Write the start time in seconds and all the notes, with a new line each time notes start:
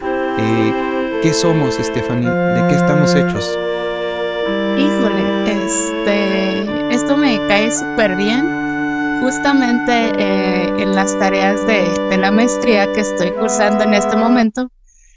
0.00 C4 E4 G4 C5
1.11 A3 A4
2.22 F3 F4 C5 F5
3.34 A#3 A#4 D5
4.42 G3 E4
5.53 A3 A4 C#5
6.65 D3 D4 D5
7.75 F#5
9.97 G3 B4 D5
13.31 G#3 B3 E5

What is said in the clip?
Eh, ¿Qué somos, Stephanie? ¿De qué estamos hechos? Híjole, este, esto me cae súper bien. Justamente eh, en las tareas de, la maestría que estoy cursando en este momento,